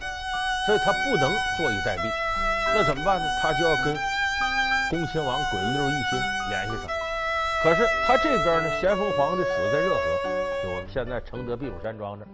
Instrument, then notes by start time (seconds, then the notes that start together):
violin
0.00 F#5
1.96 E5
2.96 F#5
3.94 G5
4.93 F#5
6.87 E5
8.88 C#5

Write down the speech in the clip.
所以他不能坐以待毙。那怎么办呢？他就要跟恭亲王鬼子六一心联系上。可是他这边呢，咸丰皇帝死在热河，就我们现在承德避暑山庄这，